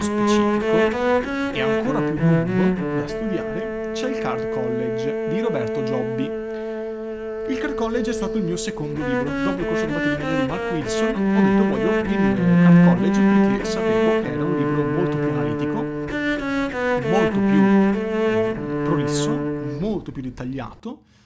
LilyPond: \new Staff \with { instrumentName = "cello" } { \time 4/4 \tempo 4 = 97 gis4 a8 b8 cis'8 a8 d8 e8 | fis8 d8 a2.~ | a1~ | a2~ a8 b8 cis'8 a8 |
d'8 c'8 ais8 a8 g4 a8 g8 | f4 g4 a4 d4~ | d2 d'8 cis'8 b8 a8 | g4 a4 d2 | }